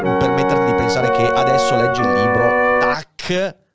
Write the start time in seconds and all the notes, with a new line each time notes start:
0.00 F#3 C#4 A#4 F#5
0.98 A#3 F#4 C#5
1.98 B3 B4 D5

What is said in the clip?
permetterti di pensare che adesso leggi il libro, tac,